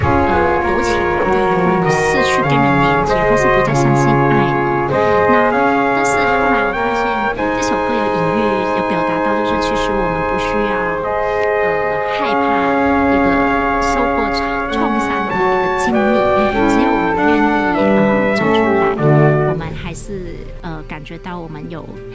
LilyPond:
<<
  \new Staff \with { instrumentName = "trumpet" } { \time 4/4 \tempo 4 = 98 cis''2. dis''4 | f''4 dis''4 cis''2 | dis''4 f''2 g''4 | gis''1~ |
gis''2 dis''2 | f''1 | fis''4 a''4 g''2 | fis''4 e''2 d''4 | }
  \new Staff \with { instrumentName = "flute" } { \time 4/4 gis'4 ais'2~ ais'8 c''8 | cis''4 c''4 gis'2 | c''4 cis''2. | c''1~ |
c''1 | cis''1~ | cis''2 d''4 a'4~ | a'4 b'4 a'8 g'8 fis'4 | }
  \new Staff \with { instrumentName = "saxophone" } { \time 4/4 f'2 fis'2 | gis'4. fis'8 f'2 | gis'2. ais'4 | dis'1~ |
dis'2 gis'2~ | gis'1 | cis'4 fis'2 e'4 | d'2 cis'4 a4 | }
  \new Staff \with { instrumentName = "double bass" } { \time 4/4 cis'8 b8 ais8 gis8 fis8 f8 dis4 | cis4 gis4 cis2 | gis4 cis'4 c'4 ais4 | gis1~ |
gis1 | cis'1 | a8 gis8 fis4 b4 cis'4 | d'4 g4 a4 d4 | }
>>